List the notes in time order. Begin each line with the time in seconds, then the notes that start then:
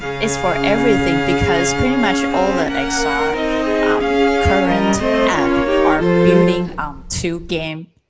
0.00 C#3 C#4 G#4 F5
2.00 C#4
2.31 C4
2.67 A#3 A#4 F#5
3.33 C4 D#4 D#5
3.64 G#4
3.98 C#4 F5
4.64 G3 A#4 D#5
4.98 A3 C4 C5
5.31 A#3 C#4 F4 C#5
5.66 D#4 G4
5.98 F3 F4 A4 C5